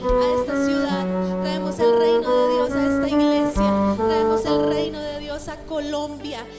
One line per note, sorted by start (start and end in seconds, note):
0.00 0.44 B3
0.46 0.88 C#4
0.88 1.77 F#3
1.78 2.22 A#3
2.24 2.67 B3
2.67 3.08 C#4
3.08 3.53 D4
3.55 3.96 G3
3.96 4.40 A3
4.44 4.88 D3